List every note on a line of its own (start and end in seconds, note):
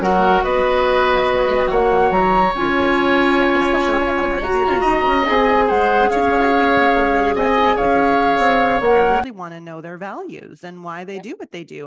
0.00 0.42 F#3
0.00 2.52 F#4
0.00 0.43 A#4
0.00 0.43 F#5
0.43 1.70 B3
0.43 1.70 B4
0.43 1.69 D#5
1.70 2.11 A#3
1.70 4.80 C#5
1.70 2.11 F#5
2.11 2.53 F#3
2.11 2.53 A#5
2.54 4.42 C#4
2.54 4.43 F4
2.54 4.41 G#5
4.41 4.63 F#4
4.41 5.25 F#4
4.41 5.25 A#5
4.65 4.84 F4
4.80 5.05 D#4
4.80 5.64 D#5
5.06 5.27 C#4
5.25 5.70 C4
5.25 8.82 G#4
5.25 5.69 G#5
5.67 6.08 G#3
5.67 6.09 C5
5.67 6.09 F#5
6.08 7.34 C#4
6.08 7.35 C#5
6.08 7.35 F5
7.34 7.76 C4
7.34 7.75 D#5
7.34 7.77 G#5
7.75 8.38 C#4
7.75 9.22 C#5
7.75 8.82 F5
8.38 8.80 C4
8.80 9.22 A#3
8.80 9.24 A#4
8.80 9.24 F#5